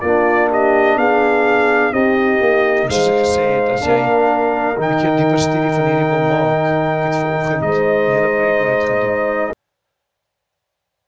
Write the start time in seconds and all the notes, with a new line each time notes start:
0.00 A#3 D4 F4 D5
0.49 G4 D#5
0.95 B3 G#4 F5
1.91 C4 D#4 G4 D#5
2.40 A#3
2.88 G#3 C5 F5
3.80 A#3 D4 A#4
4.76 D#3 D#4 G5
7.61 G#3 C5 D#5